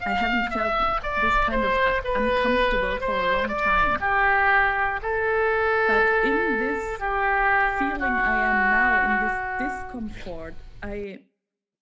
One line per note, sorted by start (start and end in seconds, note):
0.00 0.50 F5
0.50 1.00 E5
1.03 1.51 D5
1.51 2.01 C5
2.04 3.00 B4
3.00 3.48 C5
3.48 3.98 D5
4.00 5.00 G4
5.02 6.99 A4
6.99 7.99 G4
7.99 9.99 F#4